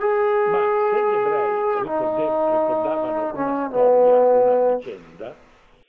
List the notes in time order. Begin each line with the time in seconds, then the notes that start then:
0.00 G#4
1.86 D#4
3.34 C#4
3.70 B3